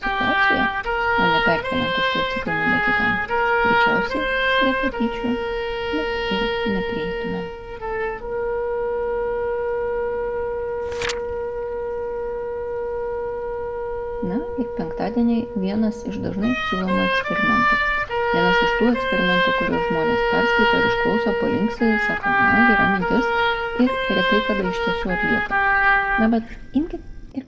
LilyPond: \new Staff \with { instrumentName = "oboe" } { \time 4/4 \tempo 4 = 73 g'4 ais'4 c''4 gis'4 | ais'4 c''4 ais'2~ | ais'4. a'8 ais'2~ | ais'1~ |
ais'1 | dis''8 c''8 d''4 ais'4 c''4 | ais'2~ ais'8 gis'8 g'4 | ais'4 c''4 ais'8 gis'8 g'4 | }